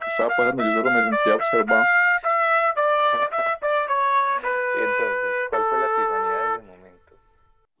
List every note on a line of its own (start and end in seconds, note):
0.00 0.28 E5
0.28 0.56 F5
0.58 0.84 E5
0.84 1.11 F5
1.11 1.39 D5
1.39 1.67 E5
1.67 2.22 F5
2.23 2.75 E5
2.75 3.31 D5
3.31 3.59 E5
3.62 3.87 D5
3.87 4.42 C#5
4.43 5.52 B4
5.52 6.62 A4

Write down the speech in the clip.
que estaba pasando. Yo solo me sentía observado. Y entonces, ¿cuál fue la epifanía de ese momento?